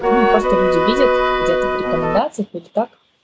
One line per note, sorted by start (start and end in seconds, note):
0.00 0.41 A#3
0.00 2.19 F#4
0.00 0.42 C#5
0.00 0.40 F#5
0.41 1.81 B3
0.41 2.01 B4
0.41 2.19 D#5
1.82 2.19 B2
2.01 2.19 A4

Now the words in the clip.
Ну, просто люди видят где-то в рекомендациях или так,